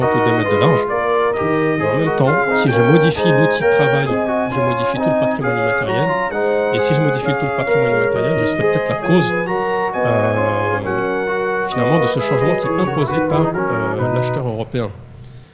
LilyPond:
<<
  \new Staff \with { instrumentName = "trumpet" } { \time 4/4 \tempo 4 = 133 dis''2 d''4 dis''4~ | dis''4 f''4 g''4 gis''4 | g''4 gis''2. | f''4 ais''4 fis''2 |
f''2 dis''2 | gis''4 ais''4 gis''2 | fis''2 dis''4 e''8 dis''8 | cis''4 b'8 gis'8 ais'4 b'4 | }
  \new Staff \with { instrumentName = "horn" } { \time 4/4 ais'4 b'4 ais'2 | c''8 ais'8 gis'4 ais'4 c''4 | cis''4 dis''4 cis''4 dis''4 | cis''2 c''2 |
cis''2. c''4 | cis''8 b'8 ais'4 dis''4 cis''8 gis'8 | ais'2 b'2~ | b'8 ais'8 b'4 fis'2 | }
  \new Staff \with { instrumentName = "trombone" } { \time 4/4 fis'4 f'2 g'4 | gis'8 fis'8 f'8 dis'8 cis'4 dis'4 | ais'4 gis'8 fis'8 f'4 dis'4 | gis'4 fis'8 f'8 dis'4 gis'4~ |
gis'4 ais'2 gis'4~ | gis'4 fis'2 f'4 | cis'4 fis'2 gis'4~ | gis'8 fis'16 e'16 fis'8 e'16 dis'16 cis'4 dis'4 | }
  \new Staff \with { instrumentName = "tuba" } { \time 4/4 dis'4 gis4 ais4 dis4 | gis4 cis'8 c'8 ais4 gis4 | ais4 c'4 cis'4 c'4 | cis'4 fis4 gis2 |
cis'4 ais8 gis8 fis8 dis8 gis4 | f4 fis4 b4 cis'4 | fis2 b8 ais8 gis8 fis8 | e8 cis8 dis8 e8 fis4 b,4 | }
>>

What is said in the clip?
m ou 2 m de large. Mais en même temps, si je modifie l'outil de travail, je modifie tout le patrimoine immatériel. Et si je modifie tout le patrimoine immatériel, je serai peut-être la cause euh, finalement de ce changement qui est imposé par euh, l'acheteur européen,